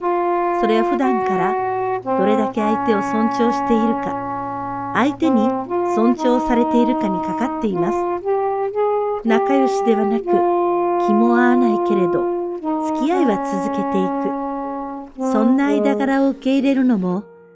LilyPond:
\new Staff \with { instrumentName = "saxophone" } { \time 4/4 \tempo 4 = 119 f'2 fis'2 | c'4 cis'2.~ | cis'2~ cis'16 c'4 f'8.~ | f'16 dis'2. f'8.~ |
f'16 g'4 gis'4 g'4.~ g'16~ | g'16 f'2.~ f'8.~ | f'4 dis'4 cis'2~ | cis'2 c'4 gis4 | }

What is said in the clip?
それは普段からどれだけ相手を尊重しているか、相手に尊重されているかにかかっています。仲良しではなく、気も合わないけれど、付き合いは続けていく。そんな間柄を受け入れるのも